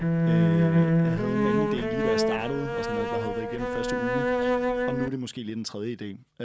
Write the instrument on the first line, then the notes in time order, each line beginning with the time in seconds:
cello
0.00 E3
1.16 G#3
1.80 A3
2.39 A#3
3.59 B3